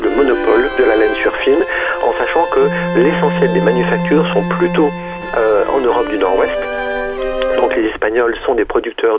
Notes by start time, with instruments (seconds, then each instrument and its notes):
0.00 cello D4, viola F4, violin A4 F5
0.31 violin B4 G5
0.62 cello E4, viola G4, violin C5
1.30 cello F4, viola F4, violin A5
2.60 cello F3
5.25 cello F4
5.55 cello E4
5.87 cello D4, violin D5
6.22 cello C4
6.50 cello B3, viola G4, violin G5
7.16 cello C4, violin C5 D#5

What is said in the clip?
le monopole de la laine surfine, en sachant que l'essentiel des manufactures sont plutôt euh, en Europe du Nord-Ouest donc les Espagnols sont des producteurs